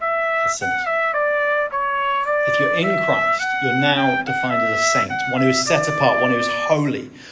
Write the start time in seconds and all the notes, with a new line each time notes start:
0.00 E5
0.60 F#5
0.86 E5
1.13 D5
1.71 C#5
2.25 D5
2.82 E5
3.39 F#5
3.96 G5
4.26 F#5
4.50 E5
5.09 F#5
5.36 E5
5.66 D5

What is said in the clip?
as sinners. If you're in Christ, you're now defined as a saint, one who is set apart, one who is holy.